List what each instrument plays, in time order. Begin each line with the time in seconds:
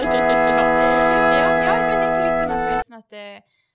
0.00 bassoon E3, clarinet B3, oboe G#4, flute E5
2.47 oboe A4, flute F#5